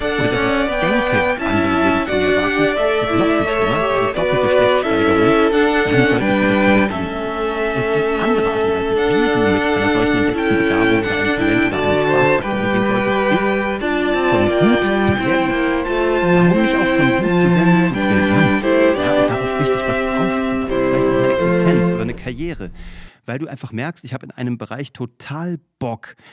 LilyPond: <<
  \new Staff \with { instrumentName = "violin" } { \time 4/4 \tempo 4 = 87 fis''4 g''4 a''4 fis''4 | e''2 d''4 e''4 | fis''4 g''4 e''2~ | e''4 fis''2 g''4 |
fis''8 g''8 a''4 g''2 | a''4 g''2 a''4 | g''4 a''4 g''4 c''8 d''8 | e''2 c''2 | }
  \new Staff \with { instrumentName = "violin" } { \time 4/4 d''2 e''4 d''4~ | d''4 cis''4 b'4 a'4~ | a'4 b'4 a'2~ | a'1~ |
a'4 d''8 c''8 b'2 | d''2 c''2~ | c''2 b'4 g'4~ | g'2 e'4 f'4 | }
  \new Staff \with { instrumentName = "viola" } { \time 4/4 a'4 b'4 e'4 fis'8 g'8 | a'8 e'8 a'8 g'8 fis'4 e'4 | d'8 cis'8 d'4 cis'2~ | cis'4 d'2 e'4 |
d'8 e'8 fis'4 g'2 | f'2 e'4 f'4 | e'4 f'8 e'8 d'4 e'8 d'8 | c'2 g4 a4 | }
  \new Staff \with { instrumentName = "cello" } { \time 4/4 d'8 cis'8 b4 cis'4 d'4 | a2 b4 cis'4 | d'4 g4 a2~ | a4 d'2 cis'4 |
d'4 d4 g2 | d'8 c'8 ais8 g8 c'8 ais8 a8 f8 | c'4 f4 g4 a8 b8 | c'2 c4 f4 | }
>>